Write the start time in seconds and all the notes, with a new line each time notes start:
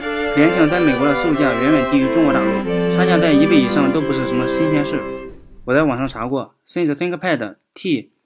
0.00 D4 A4 D5 F5
0.34 C4
0.67 B3 G4 G5
0.99 F5
1.33 C4 C5 E5
1.96 C4 E4 C5
2.02 A3
2.31 G3
2.64 F3 A4 D5
3.30 G3 B3 G4
3.65 F4
3.96 C3 G3 E4 C5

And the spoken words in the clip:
联想在美国的售价远远低于中国大陆，差价在一倍以上都不是什么新鲜事。我在网上查过，甚至 ThinkPad T、